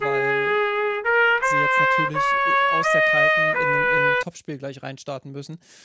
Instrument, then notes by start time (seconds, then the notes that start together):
trumpet
0.01 G#4
1.04 A#4
1.41 C5
2.14 C#5
2.83 D#5
3.54 B4